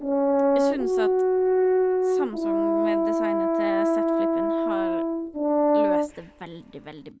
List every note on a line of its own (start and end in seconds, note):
0.00 0.76 C#4
0.78 2.30 F#4
2.33 5.34 E4
5.34 6.10 D4